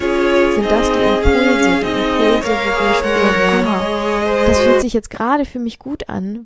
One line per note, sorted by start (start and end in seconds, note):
0.00 0.59 C#4
0.00 0.60 F4
0.00 2.40 G#4
0.00 0.61 C#5
0.60 1.22 C4
0.60 1.21 D#4
0.60 1.22 D#5
1.22 1.81 C#4
1.22 1.82 C#4
1.22 1.83 F5
1.81 2.42 C4
1.81 2.42 D#4
1.81 2.43 D#5
2.40 3.03 A#3
2.40 2.73 A#4
2.40 4.21 C#5
2.40 3.03 F5
2.73 3.03 G#4
3.03 3.33 G#3
3.03 3.63 A#4
3.03 3.63 F#5
3.35 3.63 F#3
3.63 4.82 G#3
3.63 4.54 G#4
3.63 4.82 D#5
4.25 4.82 C5
4.55 4.82 F#4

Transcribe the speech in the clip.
sind das die Impulse, die Impulse, wo wir spüren, ah, das fühlt sich jetzt gerade für mich gut an.